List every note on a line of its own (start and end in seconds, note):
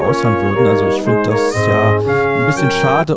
0.00 0.53 A#3
0.00 0.55 F4
0.00 1.01 C#5
0.07 0.53 C#4
0.53 1.03 G3
0.53 1.03 A#3
0.53 1.55 D#4
1.03 1.54 G#3
1.03 1.29 G#3
1.03 1.29 C5
1.29 1.53 A#3
1.29 1.50 C#5
1.50 2.04 G#2
1.50 2.03 C4
1.50 2.54 G#4
1.50 2.01 D#5
2.03 2.56 C#3
2.03 3.04 C#4
2.03 2.56 F5
2.54 3.04 F#3
2.54 3.04 A#4
2.54 3.04 G5